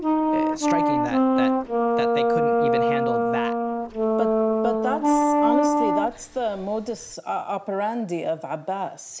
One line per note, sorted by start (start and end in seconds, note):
0.00 0.56 D#4
0.58 1.08 D4
1.08 1.64 C4
1.66 3.88 A#3
3.91 4.98 A3
4.98 6.10 D4